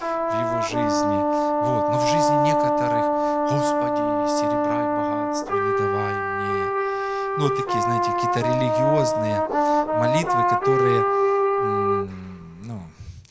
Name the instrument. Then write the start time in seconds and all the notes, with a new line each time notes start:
trombone
0.00 E4
0.71 D4
5.49 G4
7.67 F4
8.40 D#4
9.52 D4
9.86 D#4
10.25 F4
10.61 G4